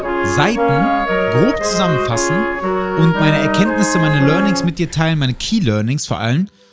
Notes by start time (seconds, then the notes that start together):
0.00 C#3 F4 G#4 C#5
0.52 A#3 C#4 C#5 F5
0.80 G#3
1.05 F#3 A#4 D#5
1.32 D#3
1.58 G#3 G#4 C5
1.83 F#4
2.08 C#3 F4 G#4 C#5
2.59 F#3 F#4 A#4
3.12 G3 D#4 D#5
3.64 G#3 G#4 C5
4.17 F3 C#4 C#5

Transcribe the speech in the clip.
Seiten grob zusammenfassen und meine Erkenntnisse, meine Learnings mit dir teilen, meine Key Learnings vor allem